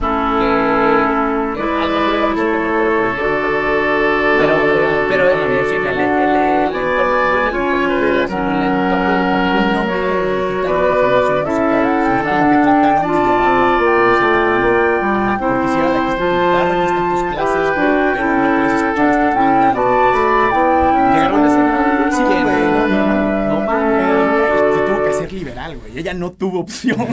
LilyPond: <<
  \new Staff \with { instrumentName = "flute" } { \time 4/4 \tempo 4 = 76 a'2 d''4 cis''4 | d''2.~ d''8 fis''8~ | fis''8 gis''2 fis''4.~ | fis''8 cis''4 d''4 e''8 fis''16 g''16 fis''8 |
g''8 a''4 g''2~ g''8~ | g''8 a''4. g''2 | fis''8 g''8 a''8 b''8 g''4 fis''4~ | fis''4 e''4. d''4. | }
  \new Staff \with { instrumentName = "oboe" } { \time 4/4 e'2 b'4 a'4~ | a'1~ | a'8 d''4 cis''8 b'8 ais'4.~ | ais'4. b'4 a'4.~ |
a'8 d''2. c''8~ | c''2 b'4 a'4~ | a'4 d''4. e''8 a'4 | b'2 a'2 | }
  \new Staff \with { instrumentName = "clarinet" } { \time 4/4 cis'2 e'2 | fis'1~ | fis'4. f'4 cis'4.~ | cis'8 fis'2 e'4 d'8~ |
d'8 f'2. e'8~ | e'8 f'4. g'8 fis'8 e'4 | d'8 e'8 fis'4 e'4 d'4~ | d'2 cis'4 fis'4 | }
  \new Staff \with { instrumentName = "bassoon" } { \time 4/4 a2 gis4 a4 | d2.~ d8 d'8~ | d'8 b4 cis'4 fis4.~ | fis4. b4 cis'4 d'8~ |
d'4 c'8 ais8 a8 ais8 g8 c'8~ | c'8 f4. e'8 d'8 cis'4 | d'8 cis'8 b8 a8 b8 cis'8 d'8 cis'8 | b8 a8 g4 a4 d4 | }
>>